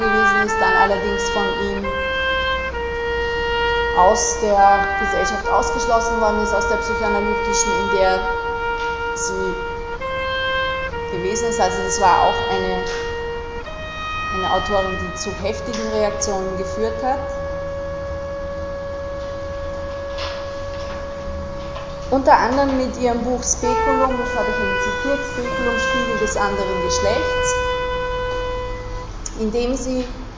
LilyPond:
\new Staff \with { instrumentName = "oboe" } { \time 4/4 \tempo 4 = 66 g'8 a'8 ais'4 c''4 ais'4~ | ais'4 g'4 ais'2~ | ais'2. c''4 | ais'2. dis''4~ |
dis''4 cis''2.~ | cis''1~ | cis''2 a'8 b'4. | c''4 b'2. | }